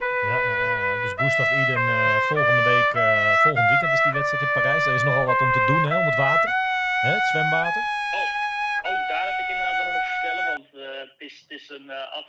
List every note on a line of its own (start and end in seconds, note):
0.01 1.17 B4
1.17 1.76 E5
1.76 2.34 C5
2.35 2.94 D5
2.94 3.53 E5
3.55 3.83 F5
3.83 4.12 E5
4.13 5.27 D5
5.27 5.86 C5
5.90 6.46 E5
6.46 7.64 F#5
7.64 8.81 G#5
8.84 10.57 F#5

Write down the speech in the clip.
ja, ja, ja. dus Gustav Iden volgende week, volgend weekend is die wedstrijd in Parijs. Er is nogal wat om te doen hè, om het water. Hè, het zwemwater. Oh, ook daar heb ik inderdaad nog over vertellen, want het, is, het is een af,